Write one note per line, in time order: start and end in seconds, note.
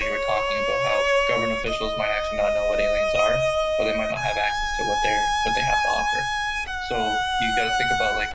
0.00 1.66 C#5
1.66 4.16 D#5
4.16 6.66 G#5
6.67 8.33 F#5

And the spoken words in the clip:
you were talking about how government officials might actually not know what aliens are, or they might not have access to what they're, what they have to offer. So you got to think about like